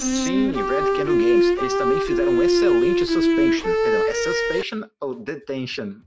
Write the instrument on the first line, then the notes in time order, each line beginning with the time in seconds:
viola
0.00 C4
0.54 G4
1.05 F4
1.56 G4
2.06 F4
3.07 E4
3.63 A4
4.11 A#4